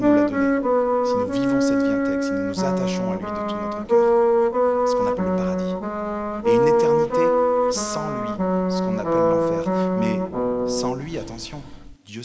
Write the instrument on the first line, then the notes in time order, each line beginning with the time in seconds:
bassoon
0.00 D4
0.30 C#4
0.62 B3
1.26 C#4
2.55 F#3
3.20 G#3
3.88 A#3
4.51 B3
5.16 F#3
5.80 G#3
6.43 A#3
7.09 B3
7.75 G#3
8.37 F#3
9.02 E3
9.64 F#3
10.31 B2